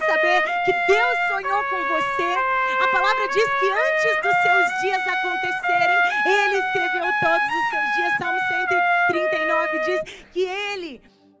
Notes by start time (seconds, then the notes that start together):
0.00 D#5
0.46 F5
1.43 C#5
2.35 C5
3.27 C#5
3.75 D#5
4.22 F5
4.68 F#5
5.63 F5
6.10 G#5
6.54 F#5
7.02 G#5
7.49 A#5
7.71 G#5
8.23 F#5
8.67 F5
9.13 D#5